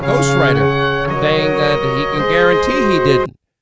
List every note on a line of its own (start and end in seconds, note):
0.00 1.08 C#3
0.00 1.11 G#4
0.00 2.18 C#5
0.00 0.53 F5
0.53 1.08 F#5
1.08 2.17 F#3
1.08 2.20 A#4
1.08 3.26 D#5
2.17 3.26 G#3
2.17 2.72 G#4
2.17 3.26 C5
2.72 3.26 F#4